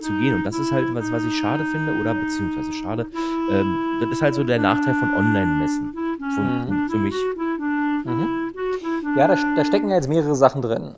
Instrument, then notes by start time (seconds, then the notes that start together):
clarinet
0.00 D#4
0.49 E4
0.96 D#4
3.12 E4
4.53 D4
5.93 E4
6.17 C#4
6.66 D4
6.88 E4
7.10 F#4
7.36 E4
7.58 D4
8.03 E4
8.54 F#4
8.80 E4
9.01 D4